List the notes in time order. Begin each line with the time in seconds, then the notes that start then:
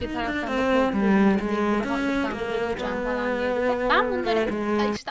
0.00 D#4
0.24 D4
0.47 C4
0.92 G3
1.39 G#3
1.83 C#4
2.31 A#3
2.77 B3
4.24 A3
4.50 G#3